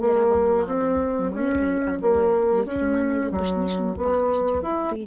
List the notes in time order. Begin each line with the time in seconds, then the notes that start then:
0.00 A#3
0.66 C4
1.33 C#4
2.01 A#3
2.65 C#4
3.31 F#3
3.96 B3
4.62 E4